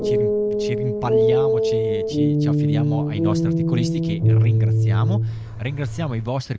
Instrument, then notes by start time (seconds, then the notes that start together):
tuba
0.00 G#3
1.06 A3
2.11 D3
3.15 E3
4.21 A2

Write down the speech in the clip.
ci, ci rimpagliamo, ci, ci, affidiamo ai nostri articolisti che ringraziamo. Ringraziamo i vostri